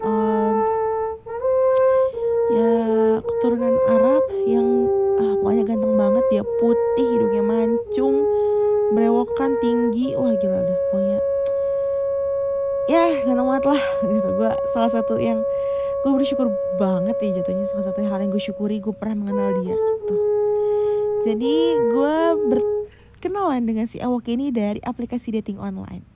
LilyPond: \new Staff \with { instrumentName = "horn" } { \time 4/4 \tempo 4 = 84 a'4.~ a'16 ais'16 c''4 ais'4 | a'8 ais'8 c''4 g'2 | c''4 ais'2 gis'4~ | gis'4 ais'4 cis''2~ |
cis''1~ | cis''1~ | cis''2. b'8 a'8 | gis'2 ais'4 gis'4 | }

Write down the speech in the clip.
Um, ya keturunan Arab yang ah, pokoknya ganteng banget. Dia putih, hidungnya mancung, brewokan tinggi. Wah gila udah pokoknya ya ganteng banget lah gitu gue salah satu yang gue bersyukur banget ya jatuhnya salah satu hal yang gue syukuri gue pernah mengenal dia gitu jadi gue berkenalan dengan si Awok ini dari aplikasi dating online.